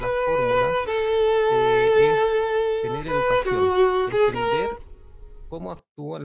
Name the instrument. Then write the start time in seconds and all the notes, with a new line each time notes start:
violin
0.00 B4
0.86 A4
3.07 B4
3.45 F#4
4.11 G#4
4.33 A#4